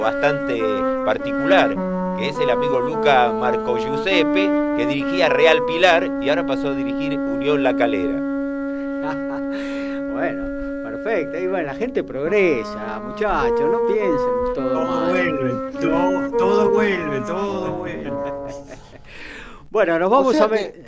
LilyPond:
\new Staff \with { instrumentName = "bassoon" } { \time 4/4 \tempo 4 = 103 cis'4 c'4 cis'4 fis4 | b4 a2 d'4~ | d'8 cis'8 b4 cis'2~ | cis'1~ |
cis'1~ | cis'4 gis2 ais4 | b4 c'2 cis'4 | ais4 gis4 gis,4 cis4 | }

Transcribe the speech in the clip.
bastante particular que es el amigo Luca Marco Giuseppe, que dirigía Real Pilar y ahora pasó a dirigir Unión La Calera. bueno, perfecto. Y bueno, la gente progresa, muchachos, no piensen todo, todo Vuelve, todo, todo vuelve, todo vuelve. bueno, nos vamos a ver.